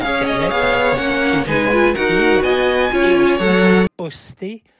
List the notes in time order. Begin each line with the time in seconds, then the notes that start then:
0.00 C#4 G#4 C#5 F5
0.26 D#5
0.50 B3 F5
0.96 A#3 C#4 F#5
1.46 G#3 D#4 B4 G#5
1.72 F4
1.94 D#4 F#4 A#4 F#5
2.41 B3 D#5 G#5
2.91 C#4 F4 C#5
3.38 F#3 A4 F#5